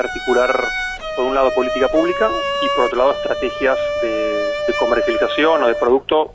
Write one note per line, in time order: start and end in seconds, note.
0.00 0.98 F#5
1.00 1.95 D#5
1.95 2.93 C#5
2.93 5.88 D5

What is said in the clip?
articular por un lado política pública y por otro lado estrategias de, comercialización o de producto